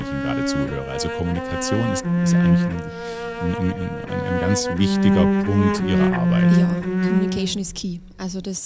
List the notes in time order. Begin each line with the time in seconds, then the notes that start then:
0.00 C#4
0.68 A#3
1.35 C4
2.03 F3
2.71 A#3
4.08 B3
4.78 G3
5.44 G#3
5.79 F#3
6.13 F3
6.81 F#3